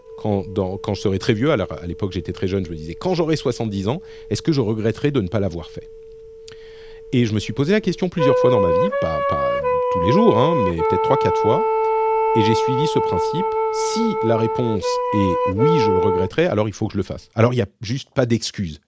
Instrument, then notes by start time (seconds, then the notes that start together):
saxophone
0.00 A4
8.16 B4
8.89 C#5
9.61 B4
10.76 A4
14.80 B4
15.55 A4